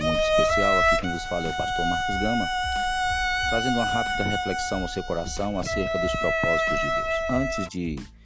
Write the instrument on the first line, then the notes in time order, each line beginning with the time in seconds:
violin
0.00 D#5
0.49 E5
1.03 F#5
5.65 E5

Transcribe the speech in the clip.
muito especial. Aqui quem vos fala é o pastor Marcos Gama, trazendo uma rápida reflexão ao seu coração acerca dos propósitos de Deus. Antes de